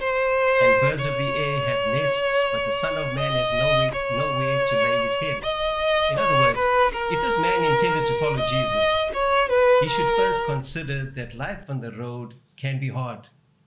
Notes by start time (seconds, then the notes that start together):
0.00 C5
0.98 C#5
3.16 D#5
3.93 C#5
5.42 D#5
6.16 C#5
6.55 B4
6.92 A#4
8.36 D#5
9.13 C#5
9.49 B4
9.86 A#4